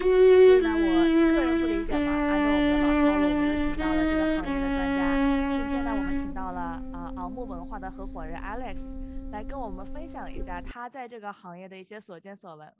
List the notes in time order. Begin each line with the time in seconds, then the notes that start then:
0.00 F#4
0.61 E4
1.91 D4
3.78 D#4
4.44 C#4
6.31 C4